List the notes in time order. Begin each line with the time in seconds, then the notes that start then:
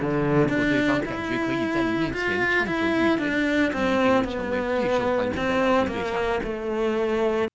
0.00 D3
0.48 D4
1.05 E4
2.13 F4
2.66 E4
3.18 D4
3.73 C4
4.24 B3
5.36 C4
5.86 A#3
6.43 A3